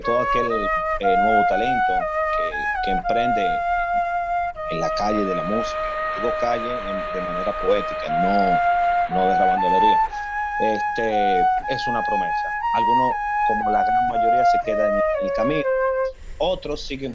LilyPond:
\new Staff \with { instrumentName = "flute" } { \time 4/4 \tempo 4 = 119 cis''4 dis''4 f''4 fis''4 | dis''4 gis''8 fis''8 f''2~ | f''4 dis''2.~ | dis''1 |
f''2 fis''4 a''4 | gis''2 fis''4 gis''4~ | gis''4 ais''4 gis''4 fis''4 | f''4 dis''4 cis''4 c''4 | }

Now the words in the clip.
todo aquel eh, nuevo talento que, que emprende en la calle de la música, digo calle en- de manera poética, no, no de rabandolería, este, es una promesa. Algunos, como la gran mayoría, se quedan en el camino. Otros siguen